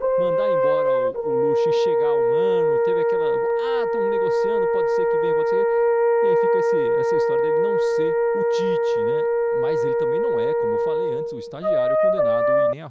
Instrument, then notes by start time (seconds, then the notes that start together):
horn
0.00 C5
1.14 A#4
11.61 D#5
12.16 D5